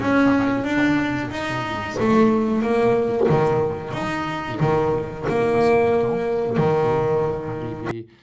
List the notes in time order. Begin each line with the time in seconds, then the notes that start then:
0.00 C#4
0.64 D4
1.30 D#4
1.99 A3
2.61 A#3
3.29 D#3
3.92 D#4
4.60 D#3
5.28 A#3
6.57 D#3